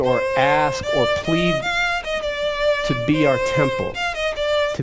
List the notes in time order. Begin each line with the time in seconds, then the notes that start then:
0.04 C5
0.83 D5
1.24 D#5
1.62 F5
2.04 D#5
2.21 D5
3.12 C5
3.94 F5
4.14 D#5
4.36 D5